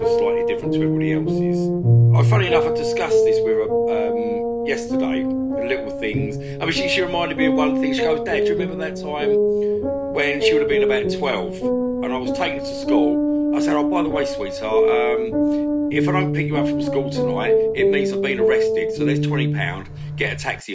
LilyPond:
\new Staff \with { instrumentName = "tuba" } { \time 4/4 \tempo 4 = 98 ais4 dis4 f4 ais,4 | ais4 a4 ais2 | c'4 cis'4 cis4 cis'4 | c'4 ais8 gis8 fis4 gis4 |
cis'4 a8 gis8 fis4 b4 | cis'4 d'2 cis'4 | a4 d'4 d4 d'8 cis'8 | b8 a8 g4 a4 d4 | }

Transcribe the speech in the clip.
was slightly different to everybody else's. I, funny enough, I discussed this with her um, yesterday little things. I mean, she, she reminded me of one thing. She goes, Dad, do you remember that time when she would have been about 12 and I was taken to school. I said, Oh, by the way, sweetheart, um, if I don't pick you up from school tonight, it means I've been arrested. So there's twenty pound. Get a taxi